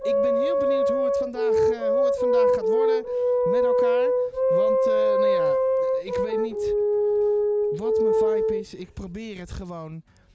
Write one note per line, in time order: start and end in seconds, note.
0.00 1.29 C#5
1.34 1.78 A4
1.78 2.17 C#5
2.17 2.60 B4
2.60 3.03 A4
3.03 4.32 B4
4.32 6.05 C5
6.07 6.28 B4
6.28 6.50 A4
6.51 7.80 G#4
7.80 8.67 A4